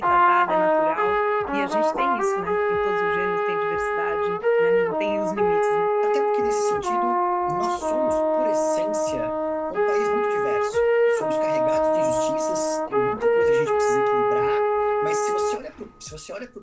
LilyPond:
\new Staff \with { instrumentName = "trombone" } { \time 4/4 \tempo 4 = 123 f'4 dis'4 gis'4 cis'8 dis'8 | f'8 g'8 gis'2.~ | gis'4 ais'4 dis'4 gis'4~ | gis'2 f'2 |
dis'1 | gis'2 ais'4 dis'4~ | dis'2~ dis'8 gis'8 ais'4 | gis'1 | }